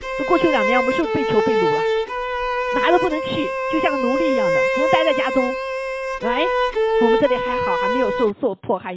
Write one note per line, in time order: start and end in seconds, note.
0.01 1.03 C5
1.03 2.06 A4
2.07 3.10 B4
3.10 6.20 C5
6.20 6.72 B4
6.74 7.23 A4
7.23 8.27 B4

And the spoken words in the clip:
都过去两年，我们是不是被囚被掳了？哪都不能去，就像个奴隶一样的，只能待在家中。喂，我们这里还好，还没有受受迫害。